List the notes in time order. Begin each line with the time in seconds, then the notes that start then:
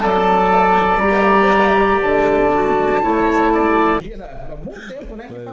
0.00 F#3 A4 D5 A5
0.97 G3 G4 A#5
2.01 D3 A5
2.53 F#4
3.02 A3 E4 C#5
3.53 D5